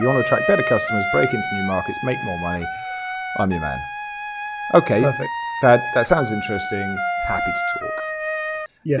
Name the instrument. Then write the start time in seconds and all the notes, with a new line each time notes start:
trumpet
0.00 D#5
0.87 F5
1.30 F#5
1.71 G#5
2.60 F#5
3.49 G#5
5.22 A#5
5.63 G#5
6.09 F#5
6.95 F5
7.81 D#5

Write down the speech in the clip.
You want to attract better customers, break into new markets, make more money. I'm your man. Okay. Perfect. That that sounds interesting. Happy to talk. Yes.